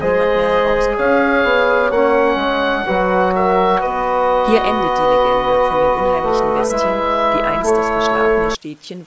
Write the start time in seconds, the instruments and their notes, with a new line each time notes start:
0.00 bassoon G#3, trombone G#4, horn C5, oboe D#5
0.96 bassoon C#4, horn C#5, oboe F5
1.43 bassoon B3
1.90 bassoon A#3, trombone C#4, oboe F#5
2.35 bassoon G#3
2.86 bassoon F#3, trombone F#4, horn B4
3.35 horn A#4, oboe E5
3.80 bassoon B3, horn B4, oboe D#5
6.22 bassoon A3
6.68 bassoon G#3, trombone E4, oboe E5
7.61 bassoon A3, horn A4, oboe C#5